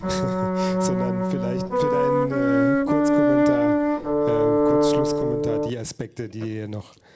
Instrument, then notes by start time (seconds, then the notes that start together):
bassoon
0.02 F#3
1.69 B3
2.29 C#4
2.85 D4
4.03 D3